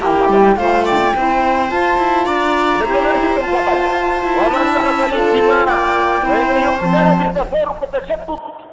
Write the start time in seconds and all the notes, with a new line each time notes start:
0.00 A#3 E4 G4 G5
0.28 G3
0.55 A3 F4 C5 F5
0.85 D5 G5
1.15 C4 E4 C5
1.68 F4 A5
1.98 E4
2.25 D4 D5 A#5
2.83 E4 G4 C5
3.40 F4 A5
4.24 E4
4.52 D4 E4 E5
4.81 C#4
5.09 D4 F4 A4
5.38 C4
5.65 A#3 D5 G5
6.19 C4 E4 C5
6.79 F3 C4 A5